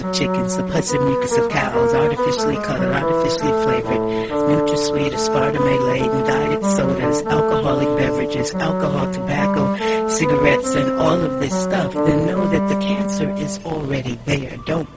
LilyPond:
\new Staff \with { instrumentName = "bassoon" } { \time 4/4 \tempo 4 = 141 fis2 b4 ais8 gis8 | ais4 b8 a8 gis8 fis8 e4 | a4 a,4 d2 | a4 b4 a4. g8 |
fis8 d8 a4 d2 | fis2 g4 a4 | b4 c'2 fis4 | d4 g2. | }